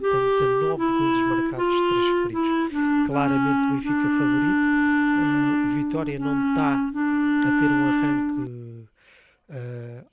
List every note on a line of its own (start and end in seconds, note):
0.00 0.76 G4
0.76 1.52 E4
1.55 2.30 F4
2.30 2.69 E4
2.70 3.08 D4
3.08 3.82 C#4
3.82 6.13 D4
6.17 6.92 C#4
6.92 8.46 D4